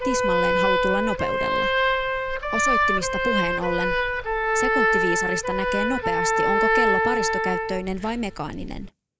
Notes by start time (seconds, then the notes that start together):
0.00 B4
1.18 C5
2.41 D5
3.01 C5
3.61 B4
4.24 A4
5.43 B4
6.02 A4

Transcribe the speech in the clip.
tismalleen halutulla nopeudella. Osoittimista puheen ollen, sekuntiviisarista näkee nopeasti, onko kello paristokäyttöinen vai mekaaninen.